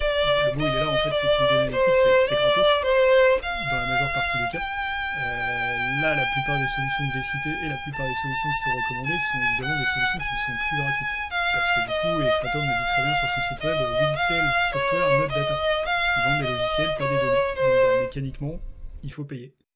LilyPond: \new Staff \with { instrumentName = "violin" } { \time 4/4 \tempo 4 = 106 d''4 dis''4 d''4 c''4 | d''4 c''4 f''2 | g''1~ | g''2 a''2 |
gis''4 fis''4 gis''2 | f''4 dis''4 f''2 | dis''4 f''4 cis''4 dis''4 | f''4 dis''4 cis''4 c''4 | }